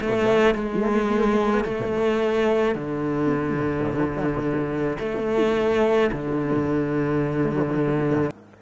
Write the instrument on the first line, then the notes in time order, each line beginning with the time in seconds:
cello
0.00 A3
0.55 G#3
1.64 A3
2.75 D3
4.99 A3
6.12 D3